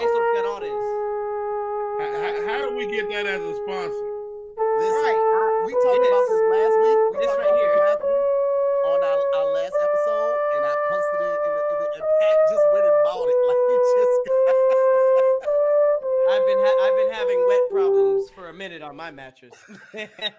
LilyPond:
\new Staff \with { instrumentName = "horn" } { \time 4/4 \tempo 4 = 105 ais'4 gis'2.~ | gis'1 | a'2 b'4 a'4~ | a'8 cis''8 d''4 cis''2~ |
cis''4 d''2.~ | d''4 dis''4 d''4 b'4~ | b'4 c''2 d''4 | c''2 b'4 g'4 | }